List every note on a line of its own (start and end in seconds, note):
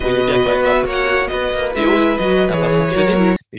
0.00 0.46 B2
0.00 1.73 F#4
0.00 0.86 B4
0.00 0.62 D#5
0.46 0.84 B3
0.62 0.84 E5
0.84 1.27 A#3
0.84 1.29 C#5
0.84 1.27 F#5
1.27 1.53 B3
1.27 2.94 B4
1.27 1.71 D#5
1.53 1.74 A#3
1.74 2.18 G#3
1.74 2.19 E4
1.74 2.17 E5
2.17 2.50 F#3
2.17 2.52 F#4
2.17 2.50 D#5
2.50 2.94 E3
2.50 2.91 G#4
2.50 3.36 C#5
2.91 3.36 F#3
2.91 3.12 F#4
2.91 3.36 A#4
3.17 3.36 E4